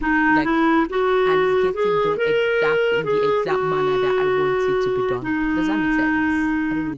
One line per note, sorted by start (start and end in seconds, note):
0.01 0.43 D#4
0.43 0.87 E4
0.89 1.73 F#4
1.73 2.17 G#4
2.17 3.04 A#4
3.04 3.45 G#4
3.45 5.19 F#4
5.22 6.94 D#4